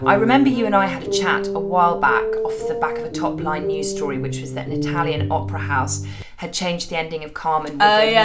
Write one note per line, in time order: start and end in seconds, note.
0.00 0.51 C3
0.51 1.03 C4
1.05 2.06 G3
2.06 2.58 A3
2.59 3.11 A#3
3.11 3.37 D#3
3.39 3.61 F3
3.61 4.12 G3
4.12 4.64 C3
4.69 5.15 D3
5.15 6.19 G2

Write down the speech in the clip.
I remember you and I had a chat a while back off the back of a top line news story, which was that an Italian opera house had changed the ending of Carmen with uh, a yeah.